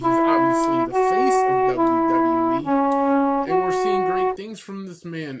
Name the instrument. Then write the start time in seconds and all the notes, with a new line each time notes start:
saxophone
0.01 E4
0.90 F#4
1.73 E4
2.61 C#4
3.46 F#4